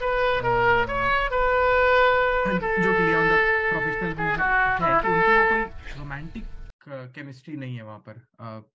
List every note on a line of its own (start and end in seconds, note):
0.00 0.43 B4
0.43 0.87 A#4
0.87 1.30 C#5
1.30 2.61 B4
2.61 4.14 A4
4.17 4.38 G#4
4.38 4.80 F#4
4.80 5.02 E4
5.03 5.69 A4